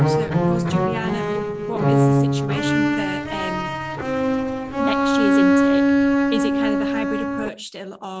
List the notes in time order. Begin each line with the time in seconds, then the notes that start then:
0.00 D#3
0.33 F3
0.71 F#3
1.07 G#3
1.80 C#3
2.55 D4
3.26 D#4
4.00 C4
4.71 C#4